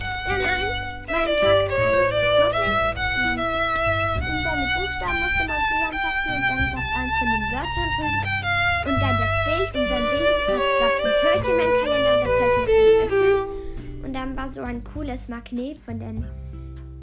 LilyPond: \new Staff \with { instrumentName = "violin" } { \time 4/4 \tempo 4 = 142 fis''2~ fis''8 e''8 d''4 | cis''4 d''4 e''4 fis''4 | e''2 fis''2 | g''4 a''4 g''2 |
a''2 ais''4 a''8 g''8 | f''4 e''2 d''4~ | d''4 cis''4 d''4 b'4 | d''4 b'4 a'4 g'4 | }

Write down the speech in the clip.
Dann eins, beim Tag 1 durchlesen. Und dann, und dann die Buchstaben musste man zusammenfassen. Und dann gab es eins von den Wörtern drüben. Und dann das Bild. Und beim Bild gab es ein Türchen beim Kalender. Und das Türchen musste man öffnen. Und dann war so ein cooles Magnet von den